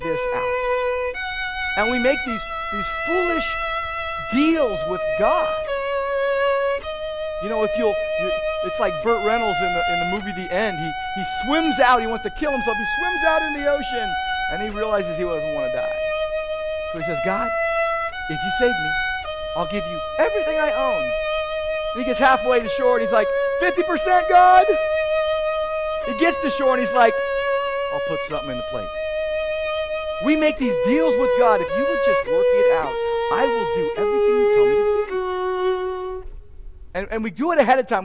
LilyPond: \new Staff \with { instrumentName = "violin" } { \time 4/4 \tempo 4 = 53 b'4 fis''4 e''2 | dis''4 cis''4 dis''2 | f''4 fis''2 gis''4 | fis''4 dis''2 e''4 |
fis''4 dis''2. | cis''4 dis''2 cis''4~ | cis''4 dis''2 b'4 | cis''8 b'8 ais'4 gis'4 fis'4 | }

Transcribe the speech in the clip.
this out? And we make these, these foolish deals with God. You know, if you'll, you, it's like Burt Reynolds in the, in the movie The End. He, he swims out, he wants to kill himself. He swims out in the ocean, and he realizes he doesn't want to die. So he says, God, if you save me, I'll give you everything I own. And he gets halfway to shore, and he's like, 50% God? He gets to shore, and he's like, I'll put something in the plate. We make these deals with God. If you will just work it out, I will do everything you tell me to do. And, and we do it ahead of time.